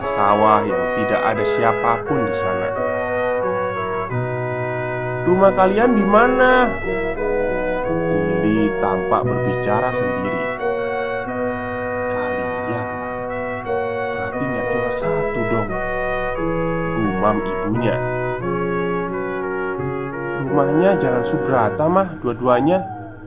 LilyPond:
<<
  \new Staff \with { instrumentName = "trumpet" } { \time 4/4 \tempo 4 = 88 cis''4 dis''4 e''4 cis''4 | dis''4 cis''4 b'2~ | b'8 cis''4 e''4 b'4 cis''8~ | cis''4. dis''4. e''8 fis''8~ |
fis''8 dis''2. e''8 | fis''4 dis''4 e''4 dis''4 | cis''2 b'4 cis''4 | b'8 ais'8 gis'8 ais'8 fis'2 | }
  \new Staff \with { instrumentName = "horn" } { \time 4/4 gis'8 ais'8 b'2 cis''4~ | cis''8 b'4 ais'8 fis'2~ | fis'2 e'8 dis'4 gis'8~ | gis'8 fis'2 b'4 cis''8~ |
cis''8 b'2.~ b'8 | cis''4 b'4. ais'8 b'4~ | b'4 ais'4 fis'4 gis'4 | fis'4. f'8 cis'2 | }
  \new Staff \with { instrumentName = "trombone" } { \time 4/4 e'4 fis'4 gis'4 fis'4~ | fis'4. e'8 dis'2~ | dis'8 cis'8 b8 cis'8 ais8 b4.~ | b8 ais4 b4 fis'4.~ |
fis'1~ | fis'2 e'4 fis'4 | gis'4 fis'8 e'8 dis'4 cis'4~ | cis'2 ais2 | }
  \new Staff \with { instrumentName = "tuba" } { \time 4/4 cis'4 b4 gis4 ais4 | b4 fis4 b,2 | b8 ais8 gis8 ais8 fis8 gis8 fis8 e8~ | e8 fis4 b,4 b4 ais8~ |
ais8 b2.~ b8 | ais4 b8 ais8 gis4 fis4 | e4 fis4 b,4 f4 | fis4 cis4 fis2 | }
>>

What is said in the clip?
sawah yang tidak ada siapa pun di sana. Rumah kalian di mana? Lili tampak berbicara sendiri. Kalian berarti nggak cuma satu dong. Gumam ibunya. Rumahnya Jalan Subrata mah dua-duanya.